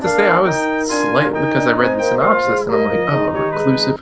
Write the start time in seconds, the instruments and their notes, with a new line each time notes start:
0.00 tuba A#3, trombone D4, horn A#4, trumpet F5
0.43 tuba D#4, trombone D#4, trumpet G5
0.88 tuba D4, trombone F4, trumpet G#5
1.32 tuba D#4, trombone D#4, trumpet G5
1.56 tuba D4
1.79 tuba C4, horn C5, trumpet G#5
1.98 tuba A#3, trumpet G5
2.20 trombone F4, trumpet F5
2.45 tuba G#3
2.66 tuba G3, trombone A#3, horn A#4, trumpet D#5
2.92 tuba F3
3.09 tuba D#3, trombone D#4, horn G#4
3.33 horn G4, trumpet C#5
3.51 tuba G#3, horn G#4, trumpet B4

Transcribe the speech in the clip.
to say, I was slightly, because I read the synopsis and I'm like, oh, a reclusive